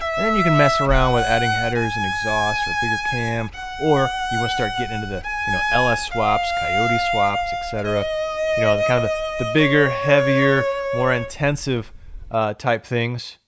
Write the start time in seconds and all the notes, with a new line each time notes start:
0.00 E5
0.91 F#5
1.75 G#5
3.53 F#5
5.23 G#5
6.10 F5
7.84 D#5
9.57 C#5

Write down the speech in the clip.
And then you can mess around with adding headers and exhaust or a bigger cam, or you want to start getting into the you know LS swaps, Coyote swaps, etc. You know the kind of the, the bigger, heavier, more intensive uh, type things.